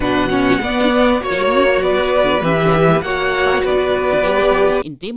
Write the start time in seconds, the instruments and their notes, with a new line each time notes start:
0.00 cello B2, viola D4, violin B4 F#5
0.29 viola C#4, violin C#5
0.61 cello B3, viola B3, violin D5
1.20 cello A#3, viola F#4, violin C#5
1.82 cello B3, violin B4 D5
2.41 cello E3, viola G4, violin E5
3.01 cello A#3, viola F#4, violin C#5 F#5
3.63 cello B3, violin B4 D5
4.22 viola G4